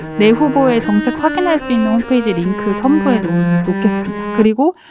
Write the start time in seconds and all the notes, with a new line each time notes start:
0.00 D#3
0.83 D#4
1.18 D4
1.58 C4
2.02 A#3
2.44 G#3
2.83 G3
3.25 F3
3.64 G3
4.05 G#3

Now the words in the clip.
내 후보의 정책 확인할 수 있는 홈페이지 링크 첨부해 놓, 놓겠습니다. 그리고